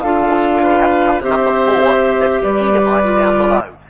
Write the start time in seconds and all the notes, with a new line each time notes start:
0.00 D4 F4 A4 F5
0.62 B4
1.21 C4 G4 C5 E5
2.42 G3 B4 D5
3.03 F4